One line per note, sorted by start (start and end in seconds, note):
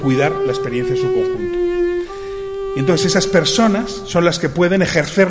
0.00 0.69 G4
0.69 1.37 F#4
1.37 2.06 F4
2.07 4.14 G4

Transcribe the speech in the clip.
cuidar la experiencia en su conjunto. Y entonces esas personas son las que pueden ejercer